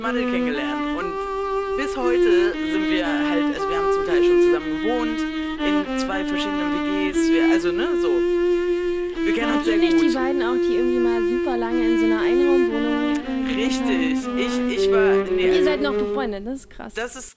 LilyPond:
\new Staff \with { instrumentName = "viola" } { \time 4/4 \tempo 4 = 118 b4 d'4 g'2 | f'4 dis'4 d'4 g'4 | f'4 dis'2 d'8 c'8 | d'2 e'4 f'4~ |
f'2 e'8 d'8 e'4 | f'2. e'4 | f'4 d'4 c'2 | b4 g4 fis4 gis4 | }